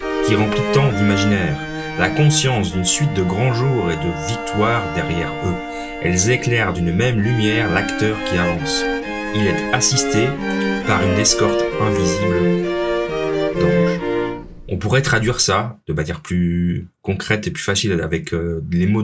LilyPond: <<
  \new Staff \with { instrumentName = "violin" } { \time 4/4 \tempo 4 = 133 dis''2 f''4 g''4~ | g''2 f''2~ | f''1~ | f''1 |
g''2 gis''4 g''4 | gis''2 f''4 g''4 | f''8 dis''8 d''4 c''2 | d''4 dis''8 d''8 c''4 ais'4 | }
  \new Staff \with { instrumentName = "violin" } { \time 4/4 ais'4 c''4 ais'2~ | ais'1~ | ais'1~ | ais'1~ |
ais'2 c''4 ais'4 | c''2 gis'4 ais'4 | c''4 ais'2 a'4 | ais'2 a'4 f'4 | }
  \new Staff \with { instrumentName = "viola" } { \time 4/4 g'4 gis'4 d'4 dis'4~ | dis'2 d'2~ | d'1~ | d'1 |
dis'2. cis'4 | dis'2 cis'2 | c'4 f'4 g'4 f'4~ | f'4 g'4 f'8 dis'8 d'4 | }
  \new Staff \with { instrumentName = "cello" } { \time 4/4 dis'4 gis4 ais4 dis4~ | dis2 ais2~ | ais1~ | ais1 |
dis'4 cis'4 c'4 ais4 | gis2 cis'4 g4 | a4 ais4 dis4 f4 | ais4 dis4 f4 ais,4 | }
>>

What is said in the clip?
qui remplit tant d'imaginaire, la conscience d'une suite de grands jours et de victoires derrière eux. Elles éclairent d'une même lumière l'acteur qui avance. Il est assisté par une escorte invisible d'anges. On pourrait traduire ça de manière plus concrète et plus facile avec euh, les mots